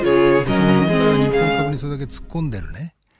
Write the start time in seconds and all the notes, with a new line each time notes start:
0.00 C#3 F4 G#4 C#5
0.47 F#3 C#4 A#4 D#5
0.87 G#3 C4 G#4
1.28 C#3 G#3 F5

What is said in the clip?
で、その問題は日本株にそれだけ突っ込んでるね、